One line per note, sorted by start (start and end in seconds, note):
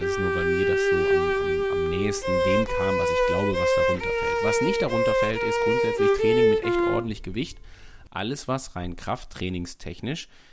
0.00 2.21 G4
2.21 2.65 C5
2.67 3.53 B4
3.53 3.97 C5
3.99 4.87 A#4
4.89 5.33 C5
5.33 5.97 A#4
5.97 6.18 G4
6.18 6.63 A4
6.63 7.07 F4